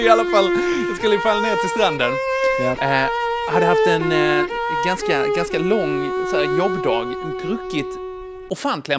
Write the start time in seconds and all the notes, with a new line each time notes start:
0.00 F4
0.98 A#4
2.00 C5
2.76 A#4
3.50 A4
4.00 F4
4.48 A#4
5.00 G#4
5.50 F#4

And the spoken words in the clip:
i alla fall, jag skulle i alla fall ner till stranden. Ja. Eh, hade haft en eh, ganska, ganska lång så här, jobbdag, druckit ofantliga